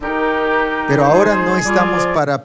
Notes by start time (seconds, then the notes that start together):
0.00 D#3 D#4 G4 A#4
1.05 G#3 G#4 C5
1.64 G3 F4 D5
1.92 F3